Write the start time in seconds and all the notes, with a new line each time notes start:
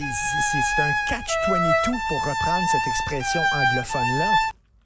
0.00 G#5
1.28 E5
1.92 A5
3.19 G5
3.89 A5